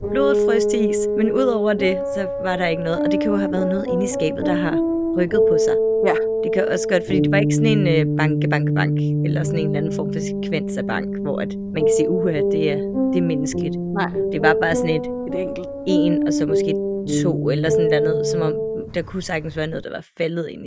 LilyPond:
\new Staff \with { instrumentName = "tuba" } { \time 4/4 \tempo 4 = 102 gis2. cis'4~ | cis'4 d'4 cis'8 b8 cis'8 d'8 | e'4 a2. | d1 |
g1 | a4 g4 c'4 f4 | g8 a8 b4 cis'4 d'4 | g4 d4 a2 | }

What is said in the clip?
blodet frøs til is. Men udover det, så var der ikke noget. Og det kan jo have været noget inde i skabet, der har rykket på sig. Ja. Det kan også godt, fordi det var ikke sådan en øh, banke, banke, bank, eller sådan en eller anden form for sekvens af bank, hvor at man kan sige, uha, det er, det er menneskeligt. Nej. Det var bare sådan et, et enkelt. En, og så måske to, eller sådan noget, som om der kunne sagtens være noget, der var faldet ind